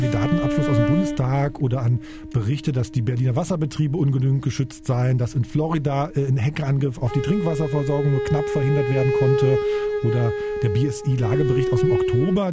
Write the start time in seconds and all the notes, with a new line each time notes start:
0.00 D4
1.18 D#4
7.06 G#4
11.19 F#4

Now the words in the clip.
die Datenabfluss aus dem Bundestag oder an Berichte, dass die Berliner Wasserbetriebe ungenügend geschützt seien, dass in Florida ein Hackerangriff auf die Trinkwasser Wasserversorgung nur knapp verhindert werden konnte. Oder der BSI-Lagebericht aus dem Oktober,